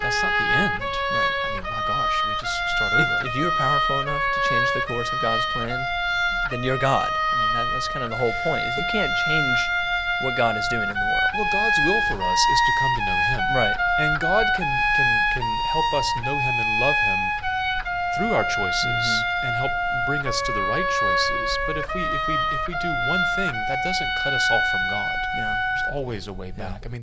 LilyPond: \new Staff \with { instrumentName = "oboe" } { \time 4/4 \tempo 4 = 74 gis'4 cis''4 dis''4 f''4 | dis''4 cis''4 dis''4 f''4 | dis''2 f''2~ | f''4. fis''8 gis''4 ais''4 |
gis''8 fis''8 f''8 fis''8 gis''4 ais''4 | gis''4. fis''8 f''2~ | f''4 cis''2 dis''4 | f''4 fis''2. | }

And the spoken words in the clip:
That's not the end. Right. I mean, my gosh, we just start over. if you're powerful enough to change the course of God's plan, then you're God. I mean, that, that's kind of the whole point. Is you can't change what God is doing in the world. well, God's will for us is to come to know Him, Right. And God can can can help us know Him and love Him through our choices Mm-hmm. and help bring us to the right choices. But if we if we if we do one thing, that doesn't cut us off from God. Yeah. There's always a way back. I mean,